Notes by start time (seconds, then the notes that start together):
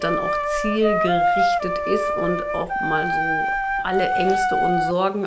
0.00 D5
0.81 D#5
1.07 F5
1.59 D5
2.68 G5
3.85 F#5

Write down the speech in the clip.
dann auch zielgerichtet ist und auch mal so alle Ängste und Sorgen